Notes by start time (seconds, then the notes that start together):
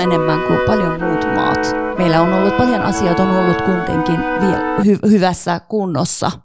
0.00 B3 F#4 B4 D#5
0.95 A3 D#4 F#4 B4
1.93 G#3 E4 B4 E5
2.44 F#5
2.92 A3 C#5
3.86 B3 D#4 B4
4.40 A4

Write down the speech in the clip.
enemmän kuin paljon muut maat. Meillä on ollut paljon asioita, on ollut kuitenkin vielä hy- hyvässä kunnossa.